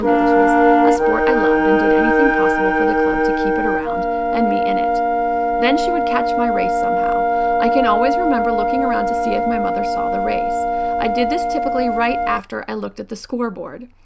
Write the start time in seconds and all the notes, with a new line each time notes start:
0.00 A#3 D4 A#4 F5
0.97 D#3 D#4 G5
3.82 A#3 D4 F5